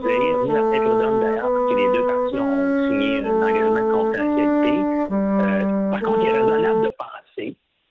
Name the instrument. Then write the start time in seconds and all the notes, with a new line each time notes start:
bassoon
0.00 B3
0.46 A3
1.39 B3
2.30 C#4
3.22 A3
4.16 D4
5.09 G3
5.99 A3